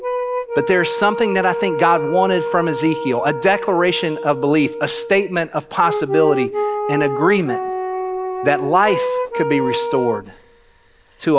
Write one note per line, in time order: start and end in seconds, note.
0.00 0.46 B4
0.46 5.81 A#4
5.82 6.04 G#4
6.04 6.50 G4
6.50 7.41 G#4
7.41 8.81 F#4
8.83 9.29 B4
9.30 10.23 A#4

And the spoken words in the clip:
But there's something that I think God wanted from Ezekiel a declaration of belief, a statement of possibility, an agreement that life could be restored to